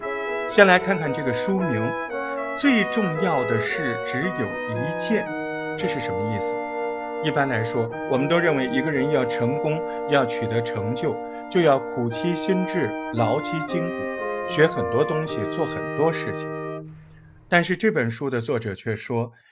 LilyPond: <<
  \new Staff \with { instrumentName = "trumpet" } { \time 4/4 \tempo 4 = 114 e''4 fis''2 gis''4 | fis''8 e''8 dis''4 e''4 fis''4 | dis''4 gis''4 fis''4 f''4~ | f''2. g''4~ |
g''4 f''2.~ | f''2. g''4~ | g''4 f''4 dis''2 | d''4 dis''2. | }
  \new Staff \with { instrumentName = "horn" } { \time 4/4 gis'4 cis''8 a'8 b'2 | cis''4 b'2 cis''4 | b'2 ais'2~ | ais'1~ |
ais'1~ | ais'1~ | ais'2 c''2 | ais'1 | }
  \new Staff \with { instrumentName = "trombone" } { \time 4/4 e'2 dis'4 e'4 | cis'4 fis'4 gis'4 fis'4~ | fis'8 dis'2~ dis'8 d'4~ | d'2. dis'4~ |
dis'4 d'2.~ | d'2. dis'4~ | dis'4 f'4 g'4 f'4~ | f'4 g'2. | }
  \new Staff \with { instrumentName = "tuba" } { \time 4/4 cis'8 b8 a8 fis8 b4 e'4 | ais4 b4 ais8 gis8 ais4 | b4 f4 dis4 ais4~ | ais2. dis8 f8 |
g8 dis8 ais2.~ | ais2. dis'4~ | dis'4 d'4 c'4 gis8 f8 | ais4 dis2. | }
>>